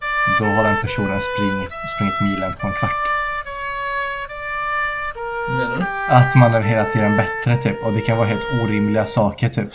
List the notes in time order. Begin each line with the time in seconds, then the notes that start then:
0.01 D5
0.41 A4
0.85 B4
1.69 E5
2.59 D5
3.44 C#5
4.28 D5
5.15 A#4
5.79 G4
6.61 A4
7.48 A#4